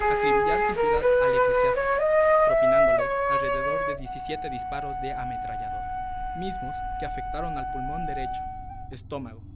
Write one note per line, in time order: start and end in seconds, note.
0.00 0.74 G#4
0.75 1.00 A#4
1.01 1.75 B4
1.75 1.99 C#5
1.99 2.48 D#5
2.49 2.98 E5
2.98 3.97 C#5
3.97 8.93 F#5